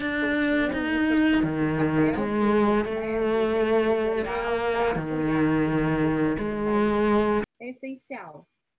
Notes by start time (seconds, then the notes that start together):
0.00 D4
0.73 D#4
1.43 D#3
2.16 G#3
2.84 A3
4.25 A#3
4.95 D#3
6.38 G#3